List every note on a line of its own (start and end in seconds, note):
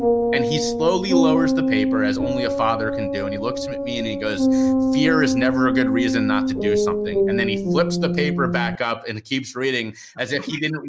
0.00 1.08 A#3
1.08 2.17 C4
2.19 4.37 C#4
4.37 6.56 C4
6.58 7.12 G#3
7.12 7.64 G3
7.64 8.73 F3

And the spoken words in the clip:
And he slowly lowers the paper as only a father can do. And he looks at me and he goes, Fear is never a good reason not to do something. And then he flips the paper back up and keeps reading as if he didn't